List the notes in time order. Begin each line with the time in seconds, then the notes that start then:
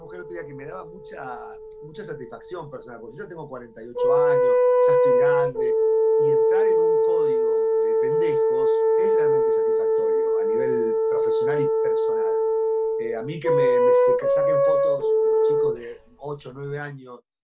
0.00 A4
3.95 B4
5.54 A4
13.43 B4
14.20 C#5
14.99 A4